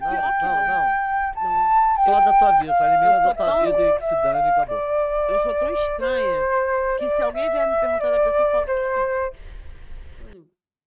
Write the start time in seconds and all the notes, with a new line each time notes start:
0.00 G5
1.35 A5
1.96 G5
2.67 F5
3.35 E5
3.65 D5
4.00 E5
4.32 F5
4.67 D5
6.00 C5
6.98 D5
7.33 E5
7.99 D5
8.66 C5